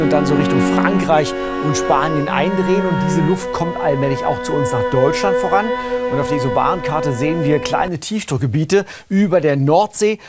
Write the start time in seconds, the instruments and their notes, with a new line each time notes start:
0.00 cello F#3, viola A#3, violin C#4 F#4
1.12 cello A#3, viola C#4, violin F#4 C#5
2.26 cello F#3, viola F#4, violin A#4
3.39 cello B3, violin B4 D#5